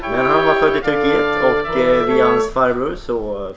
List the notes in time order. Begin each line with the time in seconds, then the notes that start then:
0.00 E4 G4 C#5 G5
0.82 D3 A4 D5 F5
1.63 E3 A#4 E5
1.88 A4
2.05 A3 C#5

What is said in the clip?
Men han var född i Turkiet och eh, via hans farbror så